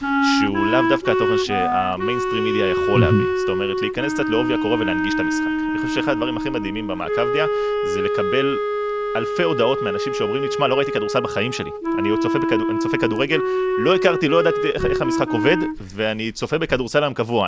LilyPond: \new Staff \with { instrumentName = "clarinet" } { \time 4/4 \tempo 4 = 122 cis'4 e'4 fis'4 b4 | fis'1 | dis'1~ | dis'2~ dis'16 gis'4.~ gis'16~ |
gis'1~ | gis'1 | e'2. fis'4~ | fis'4 gis'4 fis'8 e'8 dis'4 | }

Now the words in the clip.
שהוא לאו דווקא התוכן שהמיינסטרים מידיה יכול להביא. זאת אומרת, להיכנס קצת לעובי הקורה ולהנגיש את המשחק. אני חושב שאחד הדברים הכי מדהימים במעקב דיה, זה לקבל אלפי הודעות מאנשים שאומרים לי, תשמע, לא ראיתי כדורסל בחיים שלי. אני צופה, בכדור, אני צופה כדורגל, לא הכרתי, לא ידעתי איך, איך המשחק עובד, ואני צופה בכדורסל היום קבוע.